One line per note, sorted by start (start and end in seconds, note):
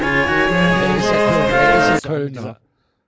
0.00 0.27 C#3
0.00 0.27 F4
0.00 0.98 C#5
0.00 1.00 G#5
0.27 0.49 D#3
0.27 0.48 F#4
0.48 0.74 F3
0.48 1.48 G#4
0.75 1.00 F#3
0.98 1.50 G#3
0.98 1.98 C5
0.98 1.50 D#5
1.50 1.99 A3
1.50 1.76 F4
1.50 1.99 F5
1.76 1.99 D#4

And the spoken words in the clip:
ja, er ist ja Köln- er ist ja der- Kölner.